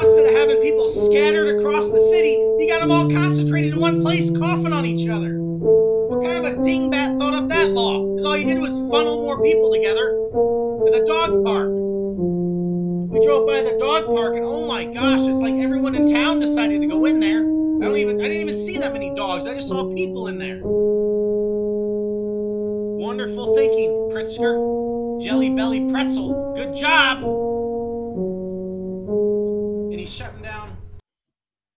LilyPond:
\new Staff \with { instrumentName = "tuba" } { \time 4/4 \tempo 4 = 64 a4 gis4 a4 d4 | e2 a8 b8 c'4 | g4 c'8 ais8 a4 ais8 a8 | g4 f4 a4 ais4 |
c'4 d'4 dis'4 gis4 | cis'4 fis4 gis2~ | gis4 a4 ais4 c'4 | cis'4 ais4 fis4 gis4 | }